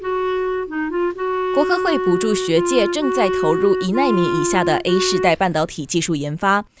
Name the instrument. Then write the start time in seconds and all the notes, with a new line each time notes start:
clarinet
0.00 F#4
0.67 D#4
0.89 F4
1.15 F#4
2.52 F4
2.98 F#4
3.90 F4
4.84 F#4